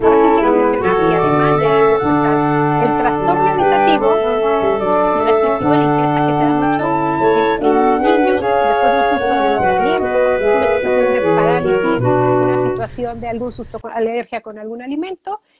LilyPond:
<<
  \new Staff \with { instrumentName = "flute" } { \time 4/4 \tempo 4 = 150 a'4 b'4 cis''4 d''4 | e''4 fis''2. | a''4 g''4 e''2 | d''4 e''4 fis''2~ |
fis''8 g''8 a''2 fis''4~ | fis''4 f''2 fis''4~ | fis''4 dis''4 e''4 dis''8 cis''8~ | cis''2 b'2 | }
  \new Staff \with { instrumentName = "clarinet" } { \time 4/4 e'2 a'2~ | a'1~ | a'4 b'4 a'2~ | a'1~ |
a'2 cis''4 a'4 | b'4 cis''2. | b'8 ais'8 b'2.~ | b'4 ais'4 fis'2 | }
  \new Staff \with { instrumentName = "saxophone" } { \time 4/4 cis'4 b4 fis'2 | cis'4 d'2.~ | d'2~ d'8 b8 cis'4 | d'4. cis'8 d'2~ |
d'4 e'2 fis'4 | gis'8 fis'8 gis'2 cis'4 | fis'2 gis'4 fis'4 | gis'4 fis'8 e'8 d'2 | }
  \new Staff \with { instrumentName = "tuba" } { \time 4/4 a4 gis4 fis8 e8 d4 | a4 d2 d'4 | fis4 g4 a4. g8 | fis4 a4 d2 |
d'4 cis'4 a4 d'4~ | d'4 cis'2 ais8 gis8 | fis4 b4 gis8 ais8 b4 | e4 fis4 b,2 | }
>>